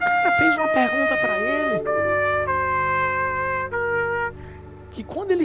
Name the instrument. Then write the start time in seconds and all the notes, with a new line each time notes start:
trumpet
0.00 F5
0.57 D#5
1.85 D5
2.47 C5
3.71 A#4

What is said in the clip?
cara fez uma pergunta para ele. Que quando ele